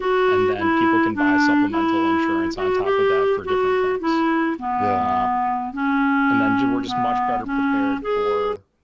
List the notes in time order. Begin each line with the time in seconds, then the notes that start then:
0.00 F#4
0.57 E4
1.14 D4
1.69 E4
2.55 F#4
2.83 G4
3.44 F#4
3.99 E4
4.58 B3
5.73 C#4
6.86 B3
7.43 C#4
8.01 G#4